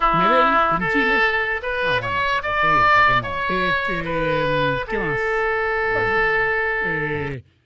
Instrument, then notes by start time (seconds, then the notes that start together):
oboe
0.00 E4
0.80 A4
1.62 B4
2.01 C#5
2.43 D5
3.22 C#5
4.04 B4
4.86 A4